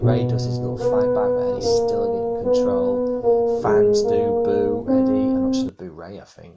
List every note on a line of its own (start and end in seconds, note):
0.02 0.79 B2
0.79 1.60 B3
1.62 2.43 A#3
2.44 3.22 B3
3.22 3.63 A#3
3.65 4.04 G#3
4.04 4.85 A#3
4.86 5.68 C4